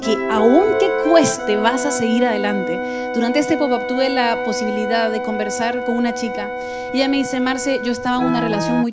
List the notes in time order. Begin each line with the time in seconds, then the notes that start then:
0.00 C4 E4 G4 E5
0.34 B3 F#5
0.68 A3 C5
1.04 G5
1.35 B3 B4 F#5
2.03 D#4
8.17 E3 E4 G#5
8.52 D#4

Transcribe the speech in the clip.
que aunque cueste vas a seguir adelante. Durante este pop-up tuve la posibilidad de conversar con una chica y ella me dice, Marce, yo estaba en una relación muy